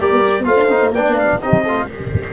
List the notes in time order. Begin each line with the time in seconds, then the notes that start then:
0.00 G3 G4 A#4 D5
0.44 A3 F4 C5 F5
0.70 D#4
0.93 B3 D4 D5 G5
1.18 F5
1.41 C4 D#4 G4 D#5
1.63 F4 A4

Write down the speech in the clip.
Hein. Quand il fonctionne, il s'arrête jamais.